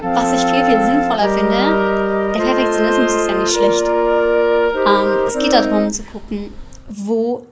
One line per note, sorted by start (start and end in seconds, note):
0.00 1.19 F3
0.00 1.18 C4
0.00 1.18 A4
0.00 1.15 F5
1.15 2.36 G3
1.15 2.36 G4
1.15 2.37 A#4
1.15 3.50 D#5
2.36 3.54 A3
2.36 4.71 F4
2.36 3.52 C5
3.52 4.73 A#3
3.52 5.87 A#4
3.52 4.72 D5
4.72 5.31 D#4
4.72 5.32 G4
4.72 5.31 C5
5.32 5.90 C4
5.32 5.92 D#4
5.32 5.61 D5
5.61 5.91 D#5